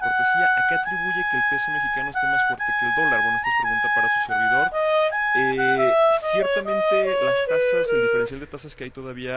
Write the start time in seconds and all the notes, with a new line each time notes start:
0.00 F#5
0.84 G#5
2.13 F#5
2.58 G#5
3.43 A#5
3.63 G#5
4.28 F#5
4.71 D#5
5.10 G#5
5.57 F#5
5.77 E5
6.21 D#5
6.41 C#5
6.64 D#5
7.04 C#5
7.46 B4
7.86 A#4